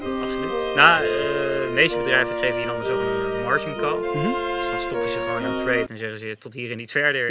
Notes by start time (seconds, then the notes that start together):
0.00 C4 G4 C5 D#5
0.49 A#3
0.96 A3 F4
1.88 A#3 A#4 D5
2.81 G3 G4 D#5
3.75 A3 F4
4.02 C5 F5
4.92 A#3 A#4 C#5
5.38 C4 F#4 D#5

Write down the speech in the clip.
Absoluut. Nou, eh, de meeste bedrijven geven je dan een zogenoemde margin call. Mhm. Dus dan stoppen ze gewoon jouw trade en zeggen ze tot hier en niet verder.